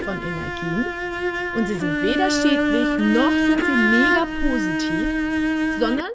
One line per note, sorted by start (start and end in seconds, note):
0.00 1.79 F4
1.79 2.99 D4
2.99 3.59 D#4
3.61 4.19 F4
4.19 5.99 D#4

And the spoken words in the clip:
von Energien und sie sind weder schädlich noch sind sie mega positiv, sondern